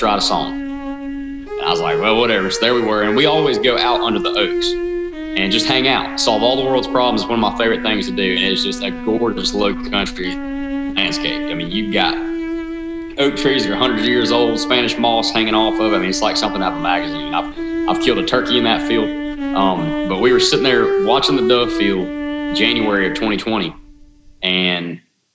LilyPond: \new Staff \with { instrumentName = "viola" } { \time 4/4 \tempo 4 = 82 cis'2 gis'4 ais'4 | gis'4 f'2 dis'4 | cis'2 b2~ | b2 cis'4 d'4 |
e'2 d'2~ | d'4 e'4 d'2 | e'4 d'4. cis'8 d'8 fis'8 | g'4 fis'8 e'8 d'2 | }